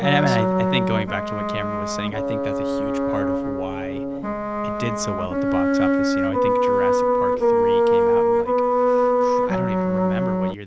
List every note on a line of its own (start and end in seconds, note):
0.00 1.05 F#3
1.06 2.11 G#3
2.11 4.21 C#3
4.22 5.27 G#3
5.29 6.32 C#4
6.32 7.37 B3
7.39 8.44 A#3
8.44 9.48 B3
9.48 10.54 F#3